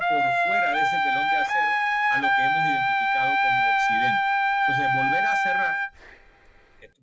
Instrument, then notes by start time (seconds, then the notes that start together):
trumpet
0.00 F5
0.73 G5
1.48 G#5
2.22 G5